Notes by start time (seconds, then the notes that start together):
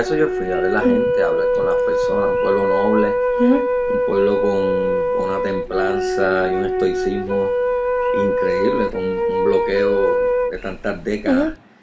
0.00 F#4
0.79 B4
5.68 F#4
7.28 B4
8.93 A#4
9.73 B4